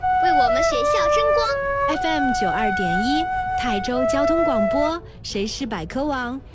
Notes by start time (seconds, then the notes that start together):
0.00 F#5
0.47 E5
0.71 D5
1.46 C#5
1.93 F#5
3.92 E5